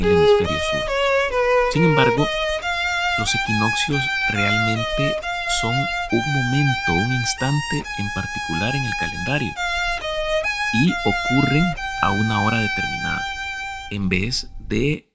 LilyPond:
\new Staff \with { instrumentName = "violin" } { \time 4/4 \tempo 4 = 138 gis'4 dis''4 cis''4 b'4 | ais'4 dis''4 f''4. g''8 | gis''4 g''4 f''4 dis''4 | f''2 g''2~ |
g''4 ais''4 gis''2~ | gis''2 f''4 dis''4 | gis''4 f''2 g''4~ | g''1 | }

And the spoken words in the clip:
el hemisferio sur. Sin embargo, los equinoccios realmente son un momento, un instante en particular en el calendario y ocurren a una hora determinada en vez de